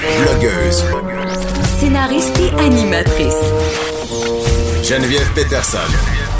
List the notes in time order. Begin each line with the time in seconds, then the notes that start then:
0.00 D#3
0.51 F3
1.01 F#3
2.03 C3
2.50 D3
3.05 D#3
4.07 A#2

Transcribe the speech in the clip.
Blogueuse. scénariste et animatrice. Geneviève Peterson.